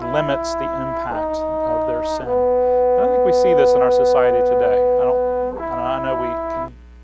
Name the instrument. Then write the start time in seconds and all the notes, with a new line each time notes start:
trombone
0.00 E4
1.12 D#4
2.23 B3
5.58 E4